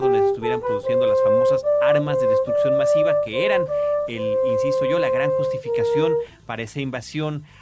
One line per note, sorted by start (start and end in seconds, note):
0.00 0.39 G4
0.41 0.61 A4
0.61 0.82 B4
0.83 1.63 C5
1.63 2.04 D5
2.05 2.46 C5
2.46 3.28 D5
3.32 3.68 C5
3.68 4.09 D5
4.14 5.64 C5
5.64 6.26 A#4